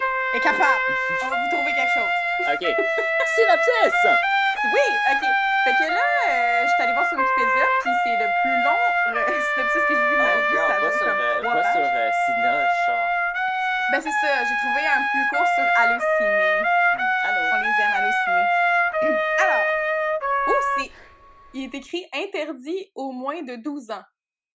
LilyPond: \new Staff \with { instrumentName = "trumpet" } { \time 4/4 \tempo 4 = 92 c''2 f''2 | e''2 f''8 g''8 gis''4 | g''4 f''2 c''4 | f''2 d''2~ |
d''4. f''2~ f''8~ | f''8 fis''4 gis''2 f''8~ | f''8 dis''4 f''8 fis''4 gis''8 fis''8 | f''4 dis''2 cis''4 | }